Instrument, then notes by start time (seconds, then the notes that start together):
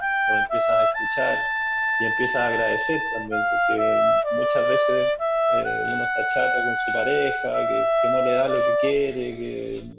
clarinet
0.00 G5
0.49 E5
0.93 A5
3.30 F5
3.76 E5
4.23 D5
5.18 E5
5.63 F#5
7.52 E5
8.45 D5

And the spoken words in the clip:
los empiezas a escuchar y empiezas a agradecer también, porque muchas veces eh, uno está chato con su pareja, que, que, no le da lo que quiere, que